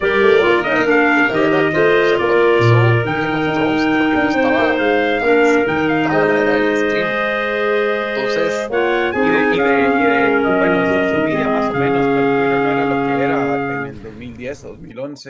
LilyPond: <<
  \new Staff \with { instrumentName = "trumpet" } { \time 4/4 \tempo 4 = 138 d''4. dis''8 f''4 dis''4~ | dis''4 d''2 g''4~ | g''2. f''4~ | f''4 g''8 f''8 dis''2~ |
dis''1 | fis''4 gis''4 f''2 | dis''2. f''4~ | f''1 | }
  \new Staff \with { instrumentName = "clarinet" } { \time 4/4 ais'1 | c''4 ais'2.~ | ais'2 c''2 | ais'2 c''2~ |
c''1 | cis''4 gis'2 ais'4~ | ais'2 gis'2~ | gis'1 | }
  \new Staff \with { instrumentName = "clarinet" } { \time 4/4 g'4 f'8 dis'8 d'4 g'4 | f'2. dis'4~ | dis'1 | d'4 dis'2. |
gis'1 | f'4 dis'4 cis'2~ | cis'2 c'4 cis'4~ | cis'1 | }
  \new Staff \with { instrumentName = "tuba" } { \time 4/4 g8 a8 ais2 dis4 | a4 ais4 ais,4 dis4 | dis'4. d'8 c'8 ais8 gis4 | ais4 dis4 gis2~ |
gis1 | ais4 c'4 cis'8 c'8 ais8 gis8 | fis8 f8 fis8 dis8 gis4 cis4~ | cis1 | }
>>